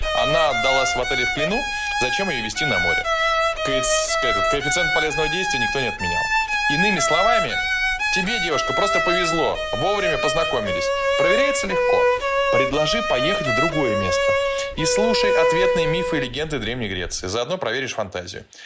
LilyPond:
\new Staff \with { instrumentName = "violin" } { \time 4/4 \tempo 4 = 118 dis''4 f''4 fis''8. dis''16 gis''4~ | gis''4 fis''4 e''4 dis''4 | e''4 fis''4 gis''4.~ gis''16 a''16~ | a''8. gis''4 e''4 fis''4 gis''16~ |
gis''16 fis''8 e''2 dis''4~ dis''16~ | dis''4 cis''2 b'4 | cis''4 dis''4. e''8 cis''4~ | cis''4 b'2. | }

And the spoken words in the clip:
Она отдалась в отеле в Клину, зачем ее вести на море? Этот коэффициент полезного действия никто не отменял. Иными словами, тебе, девушка, просто повезло, вовремя познакомились. Проверяется легко. Предложи поехать в другое место. И слушай ответные мифы и легенды Древней Греции. Заодно проверишь фантазию.